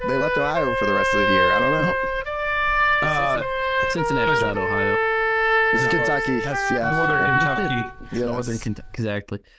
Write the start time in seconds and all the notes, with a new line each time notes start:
0.00 B4
0.54 C5
2.25 D5
3.41 C5
3.96 A#4
4.54 A4
6.50 G4
6.82 F#4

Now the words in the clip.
They left Ohio for the rest of the year. I don't know. Uh, Cincinnati's not Ohio. This is Kentucky. That's yes. Northern Kentucky. yes. Northern Kentucky. Exactly.